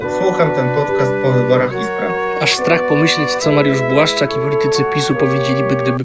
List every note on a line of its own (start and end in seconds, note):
0.00 0.85 B3
0.00 1.72 D4
0.00 0.84 F#4
0.00 1.69 B4
0.86 1.69 G3
0.86 1.70 B4
1.69 2.55 F#3
1.69 3.42 F#4
1.69 2.56 A#4
1.69 2.55 C#5
2.56 3.42 B3
2.56 4.26 B4
2.56 3.40 D5
3.40 4.29 G#3
3.40 4.71 E4
3.40 4.26 E5
4.26 5.11 A4
4.26 5.97 C#5
4.33 5.12 A3
4.72 5.15 F#4
5.12 5.97 A#3
5.12 5.97 G4
5.12 5.97 C#5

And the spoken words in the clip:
odsłucham ten podcast po wyborach i sprawdzę. Aż strach pomyśleć, co Mariusz Błaszczak i politycy PiSu powiedzieliby, gdyby